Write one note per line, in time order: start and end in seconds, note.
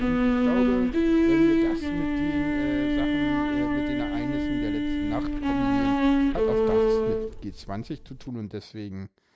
0.00 0.91 B3
0.93 1.80 E4
1.80 5.42 D4
5.42 6.33 C#4
6.36 7.27 A3